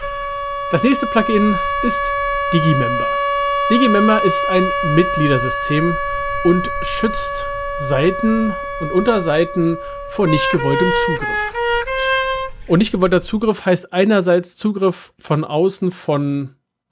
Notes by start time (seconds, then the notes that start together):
0.00 C#5
10.25 C5
10.57 A#4
11.20 G#4
11.53 A#4
11.86 C5